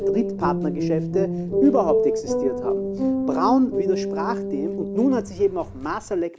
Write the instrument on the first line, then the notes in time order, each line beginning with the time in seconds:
tuba
0.00 G3
0.40 F3
0.74 E3
1.12 F3
1.51 G3
1.86 A3
2.26 B3
2.63 G3
2.98 C4
3.70 G3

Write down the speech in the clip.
Drittpartnergeschäfte überhaupt existiert haben. Braun widersprach dem und nun hat sich eben auch Masalek